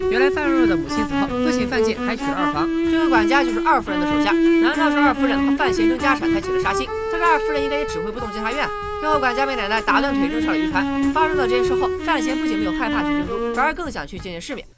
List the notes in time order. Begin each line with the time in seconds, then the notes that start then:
0.00 F#4
0.43 E4
0.88 D4
1.09 C#4
1.28 B3
1.73 A3
1.96 B3
2.18 C#4
2.37 D4
2.55 E4
3.87 D4
4.29 E4
4.74 D4
5.14 C#4
5.59 F#4
5.76 E4
5.99 D4
6.21 E4
6.43 F#4
6.64 G4
6.86 A4
8.17 G#4
9.88 C#4
10.28 D#4
10.71 C#4
11.14 F#4
11.99 D#4
12.84 D4
13.27 A#3